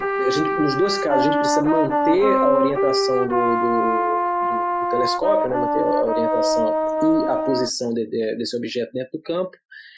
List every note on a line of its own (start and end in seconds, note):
0.00 1.09 G4
1.09 1.64 D4
1.65 1.89 D#4
1.89 2.17 D4
2.20 2.74 C4
2.74 3.29 G4
3.29 5.21 F4
5.21 5.49 D#4
5.51 6.06 D4
6.06 7.70 D#4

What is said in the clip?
é, gente, nos dois casos, a gente precisa manter a orientação do, do, do, do telescópio, né? manter a orientação e a posição de, de, desse objeto dentro do campo.